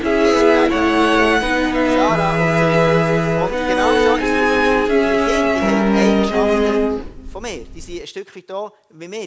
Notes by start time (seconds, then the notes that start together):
0.00 C#4 E4 G#4 E5
0.33 B3
0.69 A3 C#5 F#5
1.40 B3 D#4 B4
1.73 E5
2.09 E3 G#4
3.48 B3 D#4 F#5
3.83 A4
4.19 C4 G#4 G#5
4.88 C#4 E5
5.60 G3 A#4
5.92 D#5
6.27 G#3 C4 G#4